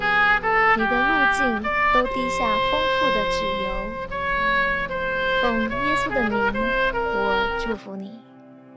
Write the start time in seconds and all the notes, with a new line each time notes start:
0.00 G#4
0.42 A4
0.78 G4
1.63 D5
2.03 C5
4.10 C#5
4.89 C5
5.69 C#5
6.09 G#4
6.30 A#4
6.54 C5
6.93 A#4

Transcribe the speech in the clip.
你的路径。都滴下丰富的脂油。奉耶稣的名，我祝福你，